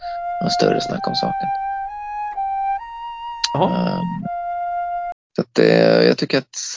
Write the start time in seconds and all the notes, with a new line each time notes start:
0.00 F5
0.94 G5
1.87 G#5
2.35 G5
2.78 A#5
4.21 F5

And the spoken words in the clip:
någon större snack om saken. Uh, så att det, jag tycker att